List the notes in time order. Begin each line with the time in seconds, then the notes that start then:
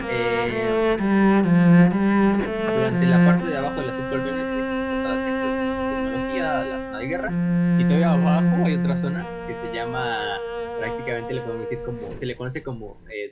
0.00 A#3
0.50 A3
0.99 G3
1.44 F3
1.91 G3
2.45 A3
2.92 F3
3.39 C4
7.28 F3
9.20 A#3